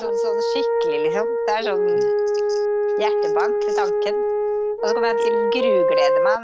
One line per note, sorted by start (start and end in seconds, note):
0.00 1.59 A#4
1.59 4.78 G#4
4.78 5.58 A#4
5.58 6.36 C5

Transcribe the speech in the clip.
sånn, sånn skikkelig, liksom. Det er sånn hjertebank ved tanken. Og så kommer jeg til å gruglede meg